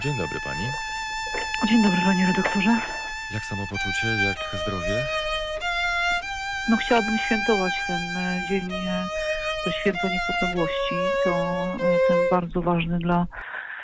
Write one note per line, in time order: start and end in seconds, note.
0.00 3.71 A5
3.74 4.36 G5
4.36 5.59 D#5
5.60 6.21 F5
6.21 8.69 G5
8.69 9.93 D#5
9.94 10.55 F5
10.56 11.78 C#5
11.78 12.40 C5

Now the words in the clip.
Dzień dobry pani. Dzień dobry, panie redaktorze. Jak samopoczucie, jak zdrowie? No chciałabym świętować ten e, dzień, e, to święto niepodległości. To e, ten bardzo ważny dla,